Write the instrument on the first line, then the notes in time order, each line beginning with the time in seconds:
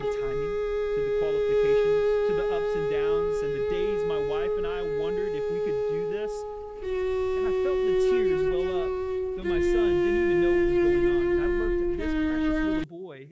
viola
0.00 G#4
6.82 F#4
9.43 F4
11.98 D#4